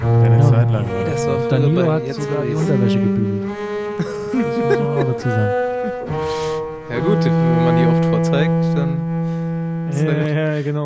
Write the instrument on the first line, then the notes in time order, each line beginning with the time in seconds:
double bass
0.01 A#2
0.87 A#3
2.17 G#3
2.62 G3
3.47 G#3
4.34 A#3
5.21 B3
6.09 D#3
6.97 E3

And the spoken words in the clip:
Eine Ja, Zeit lang. Nee, oder? das war Und früher Danilo bei hat jetzt sogar die. Unterwäsche gebügelt. Das muss man auch dazu sagen. Ja gut, wenn man die oft vorzeigt, dann Ist ja, halt- ja, genau.